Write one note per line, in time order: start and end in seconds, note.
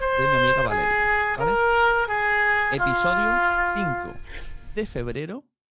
0.00 0.69 C5
0.69 1.38 G#4
1.39 2.08 A#4
2.08 2.76 G#4
2.78 4.16 F4